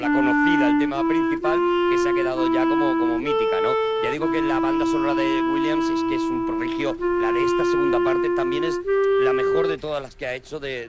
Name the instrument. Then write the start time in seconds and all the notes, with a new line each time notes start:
clarinet
0.00 D4
0.93 E4
1.40 F4
2.33 E4
3.22 A4
4.18 E4
6.98 F4
8.84 G4